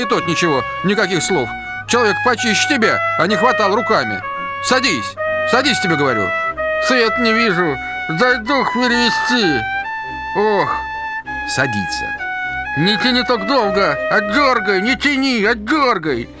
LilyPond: \new Staff \with { instrumentName = "trumpet" } { \time 4/4 \tempo 4 = 128 cis''2 fis''2 | gis''4 fis''4 e''4 dis''4 | e''8 fis''8 cis''2 dis''4 | fis''4 e''4 dis''4 e''4 |
fis''2 b''4 a''4 | g''4 a''2. | gis''2 fis''4 gis''4 | fis''8 e''8 dis''2 fis''4 | }